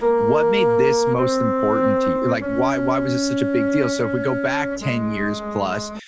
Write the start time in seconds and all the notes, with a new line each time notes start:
0.00 A#3
1.16 C4
2.40 C#4
4.80 G#3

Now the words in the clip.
what made this most important to you? Like why why was this such a big deal? So if we go back ten years plus,